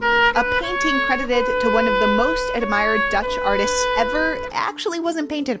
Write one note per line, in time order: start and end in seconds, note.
0.01 0.33 A#4
0.34 0.62 B4
0.62 1.26 C#5
1.31 2.59 B4
2.59 3.21 C#5
3.21 4.50 B4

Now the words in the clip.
A painting credited to one of the most admired Dutch artists ever actually wasn't painted